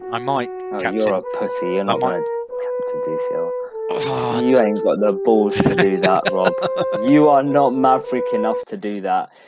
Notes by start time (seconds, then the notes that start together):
0.00 F#4
1.22 B4
1.86 A#4
2.49 B4
3.71 A4
4.96 G4
6.19 C5
7.45 B4
7.73 A4
8.03 B4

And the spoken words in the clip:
I might Oh, captain. you're a pussy. You're not might- going to captain DCL. Oh, You ain't got the balls to do that, Rob. You are not maverick enough to do that.